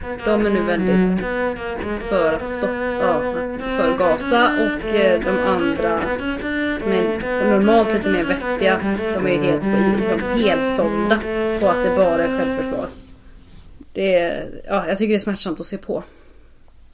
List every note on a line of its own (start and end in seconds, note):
0.02 0.19 B3
0.19 0.39 A#3
0.42 0.77 G#3
0.77 1.17 F#3
1.21 1.57 B3
1.57 1.77 A#3
1.82 2.00 G#3
2.00 2.40 A#3
2.40 3.59 B3
3.59 3.99 C4
4.00 4.20 B3
4.20 4.38 C#4
4.38 4.78 D4
4.82 5.22 A3
5.23 5.59 B3
5.59 5.76 C#4
5.76 5.96 A3
6.03 6.19 B3
6.19 6.39 C#4
6.41 6.80 D4
6.80 7.20 A3
7.21 7.61 B3
7.62 7.81 C#4
7.81 8.01 A3
8.01 8.21 D4
8.22 8.40 C#4
8.40 8.59 B3
8.59 8.79 A3
8.81 8.98 G3
8.98 9.18 A3
9.21 9.61 D3
9.61 9.98 G3
9.98 10.18 A3
10.21 10.41 B3
10.41 10.81 C4
10.81 11.21 G#3
11.21 11.61 A3
11.61 12.01 B3
12.03 12.83 C4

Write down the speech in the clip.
De är nu väldigt för att stoppa, ja, för Gaza och eh, de andra som är normalt lite mer vettiga de är ju helt på, liksom helsålda på att det bara är självförsvar. Det är, ja, jag tycker det är smärtsamt att se på.